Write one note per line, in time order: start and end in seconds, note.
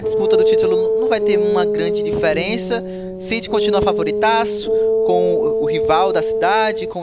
0.01 1.15 A3
1.15 2.31 G#3
2.31 3.46 F#3
3.46 4.62 G#3
4.65 6.93 A3